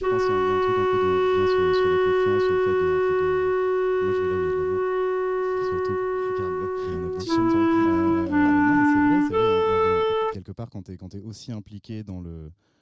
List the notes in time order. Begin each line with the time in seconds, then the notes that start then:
0.01 F#4
7.26 E4
8.28 D4
9.30 A4